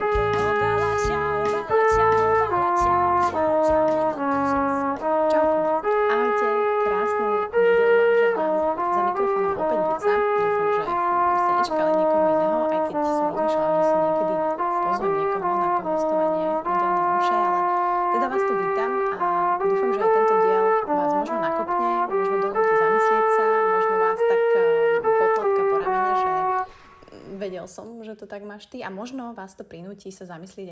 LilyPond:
\new Staff \with { instrumentName = "trombone" } { \time 4/4 \tempo 4 = 72 gis'2 a'4 f'4 | dis'4 cis'4 dis'4 gis'4~ | gis'4 ais'4 dis'8 f'8 g'8 dis'8 | gis'4 f'4 dis'4. d'8 |
dis'4. f'8 g'8 f'8 dis'4 | f'2 g'4 f'8 g'8 | a'4 d'8 e'8 f'8 g'8 a'4~ | a'4 ais'4 a'8 g'8 fis'4 | }